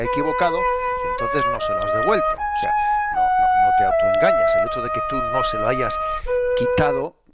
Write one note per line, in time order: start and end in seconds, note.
0.03 1.17 B4
1.17 1.56 C#5
1.57 2.35 D#5
2.37 3.14 G#5
3.14 3.90 F#5
3.90 4.65 E5
4.65 6.21 D#5
6.26 7.03 B4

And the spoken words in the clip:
ha equivocado y entonces no se lo has devuelto. O sea, no, no, no te autoengañas. El hecho de que tú no se lo hayas quitado,